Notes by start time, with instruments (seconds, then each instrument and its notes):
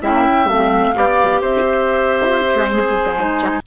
0.00 bassoon C#4, clarinet E4, oboe E5, flute G5
0.47 bassoon A3, clarinet C4, flute F5
0.94 bassoon B3, clarinet G4, oboe D5
1.40 bassoon C4, oboe C5, flute E5
2.69 clarinet G#4, flute G#5
3.17 bassoon G#3, clarinet D#4